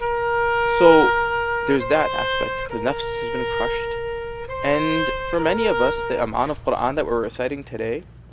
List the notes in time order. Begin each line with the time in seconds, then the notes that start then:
0.00 A#4
1.79 C5
2.69 A#4
4.48 C5
5.37 A#4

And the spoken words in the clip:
So there's that aspect. The nafs has been crushed. And for many of us, the amount of Quran that we're reciting today,